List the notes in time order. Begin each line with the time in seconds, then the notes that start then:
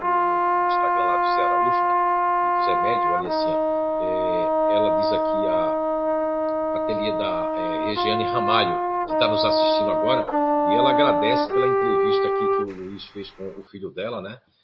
0.00 F4
3.24 D#4
7.95 F4
9.08 D#4
10.31 D4
11.49 G4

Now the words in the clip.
no, no, no, Instagram lá do Zé Araújo, né? E do Zé Médio, ali assim, ó. É, ela diz aqui a ateliê da é, Regiane Ramalho, que está nos assistindo agora, e ela agradece pela entrevista aqui que o Luiz fez com o filho dela, né?